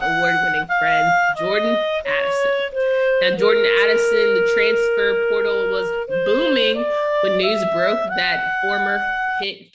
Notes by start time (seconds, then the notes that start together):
0.00 F#5
0.68 F5
1.35 D#5
2.03 C#5
2.72 C5
3.38 A#4
6.07 C5
6.74 D5
7.42 E5
8.09 F#5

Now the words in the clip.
award winning friend, Jordan Addison. Now, Jordan Addison, the transfer portal was booming when news broke that former Pitt